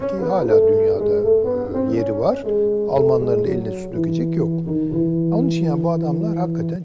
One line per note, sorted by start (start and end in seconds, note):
0.00 0.21 C#4
0.21 0.46 B3
0.48 0.97 A3
0.99 1.24 G#3
1.24 1.44 A3
1.44 1.69 B3
1.73 1.96 C4
1.96 2.43 C#4
2.43 2.93 G#3
2.95 3.19 A3
3.20 3.45 G#3
3.46 3.92 F#3
3.92 4.66 E3
4.66 4.91 D#3
4.92 6.76 E3